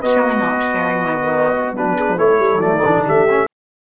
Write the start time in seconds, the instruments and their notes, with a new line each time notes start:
0.00 tuba B3, trombone F#4, horn B4, trumpet D#5
1.75 trombone D4, horn F#4, trumpet B4
1.96 horn G#4
2.17 tuba A3, trombone E4, horn A4, trumpet C#5
2.39 tuba G3
2.58 tuba F#3, trombone A3, trumpet D5
2.84 tuba E3, trombone D4
2.98 tuba D3
3.05 tuba A3, horn G4, trumpet E5
3.29 trombone C#4